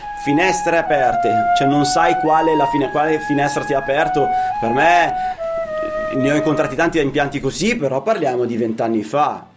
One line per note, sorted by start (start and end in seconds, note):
0.00 0.85 G#5
0.85 1.11 F#5
1.11 1.68 F5
1.68 2.24 F#5
2.24 2.81 A#5
2.81 3.94 G#5
3.95 4.51 F#5
4.51 5.05 G#5
5.05 5.33 F#5
5.37 5.65 E5
5.65 6.78 D#5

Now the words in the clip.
finestre aperte, cioè non sai quale, la fine- quale finestra ti ha aperto, per me ne ho incontrati tanti impianti così, però parliamo di vent'anni fa.